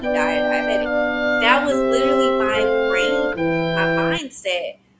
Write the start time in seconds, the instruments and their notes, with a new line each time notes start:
0.00 tuba B3, horn D4 D5, oboe G5
0.84 oboe F5
1.68 tuba C4, horn G4 C5, oboe E5
2.52 tuba A3, horn C4, oboe F5
2.96 horn D4
3.34 tuba E3, horn E4 B4, oboe G5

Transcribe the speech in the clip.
to die a diabetic. That was literally my brain, my mindset